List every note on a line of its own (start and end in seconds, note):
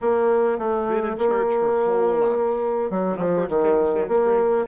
0.01 0.58 A#3
0.58 1.16 A3
1.18 2.90 A#3
2.90 3.18 F#3
3.18 3.47 F3
3.48 4.07 D#3
4.08 4.66 A#3